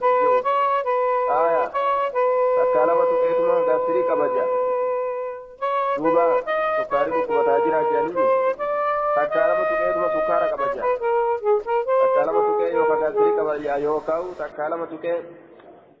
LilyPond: \new Staff \with { instrumentName = "saxophone" } { \time 4/4 \tempo 4 = 142 b'4 cis''4 b'2 | cis''4 b'2.~ | b'1~ | b'4~ b'16 cis''4 b'4 dis''8.~ |
dis''16 cis''8 b'8 ais'2 c''8.~ | c''16 d''4.~ d''16 dis''2~ | dis''4 cis''8 b'8 ais'4 gis'8 ais'8 | c''4 gis'4 ais'4 gis'4 | }